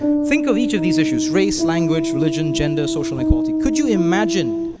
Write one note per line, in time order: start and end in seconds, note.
0.00 0.76 D4
0.76 1.55 D#4
1.59 3.17 E4
3.17 3.93 D#4
3.93 4.72 E4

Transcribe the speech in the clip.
Think of each of these issues race, language, religion, gender, social inequality. Could you imagine